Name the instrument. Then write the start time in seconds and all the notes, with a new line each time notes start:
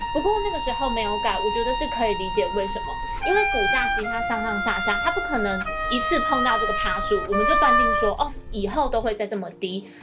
oboe
0.00 A#5
3.21 G5
4.03 F5
5.65 D#5
7.31 D5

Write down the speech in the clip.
不过那个时候没有改，我觉得是可以理解为什么，因为股价其实它上上下下，它不可能一次碰到这个趴数，我们就断定说，哦，以后都会再这么低。